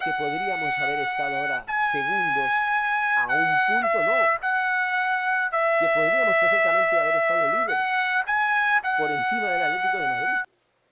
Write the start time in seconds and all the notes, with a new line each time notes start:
0.00 F#5
1.67 G#5
3.28 F#5
3.82 E5
4.42 F#5
5.51 E5
7.68 F#5
8.26 G#5
8.83 F#5